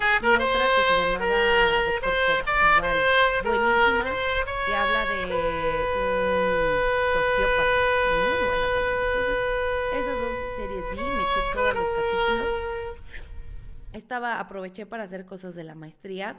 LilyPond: \new Staff \with { instrumentName = "oboe" } { \time 4/4 \tempo 4 = 148 gis'8 ais'8 c''2 ais'4~ | ais'4 c''4 d''4 c''4~ | c''8 ais'4. c''4 cis''4~ | cis''4 b'2.~ |
b'1~ | b'1~ | b'2. cis''4~ | cis''8 b'8 ais'2. | }